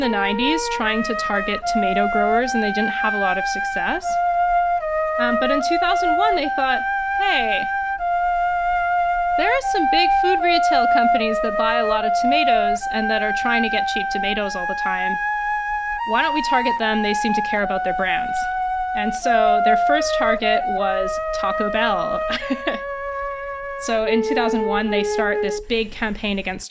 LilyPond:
\new Staff \with { instrumentName = "flute" } { \time 4/4 \tempo 4 = 75 ais'4 dis''4 f''4 g''4~ | g''4 f''4 dis''4 f''4 | g''2 f''2 | g''4 f''4 dis''4 f''4 |
g''2 gis''2 | ais''4 gis''4 fis''2 | f''4 dis''8 f''16 fis''16 dis''2 | cis''2 a'4 gis'4 | }